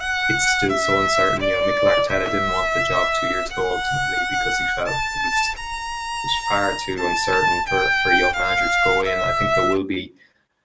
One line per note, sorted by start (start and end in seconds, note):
0.00 0.69 F#5
0.69 1.39 E5
1.40 2.08 D5
2.08 3.48 E5
3.50 4.85 F#5
4.85 5.55 A5
5.56 6.96 A#5
6.97 7.66 A5
7.66 8.33 G5
8.33 9.03 F5
9.05 9.75 E5